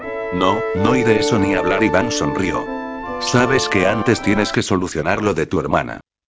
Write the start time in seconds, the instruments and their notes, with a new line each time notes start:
0.00 tuba C#4, trombone E4, viola A4, trumpet E5
0.74 tuba D4, trombone D4, trumpet F#5
1.52 trumpet A5
2.64 tuba C4, trombone E4
3.01 tuba B3, trombone F4, viola D5
3.43 tuba A3
3.78 tuba B3, trumpet G5
4.17 tuba C#4, trombone E4, viola E5